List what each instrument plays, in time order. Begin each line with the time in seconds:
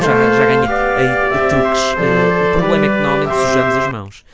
0.00 double bass A3, viola A4, trumpet C5, clarinet F5
0.66 double bass B3, viola G4, trumpet D5
1.30 clarinet E5
1.36 double bass C4
1.64 trumpet C5
1.96 double bass F3, viola A4, clarinet D5
2.60 double bass G3, viola G4, trumpet B4
3.24 trumpet C5, clarinet E5
3.30 double bass C4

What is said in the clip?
já, já ganhei aí, uh, truques. Uh, o problema é que normalmente sujamos as mãos.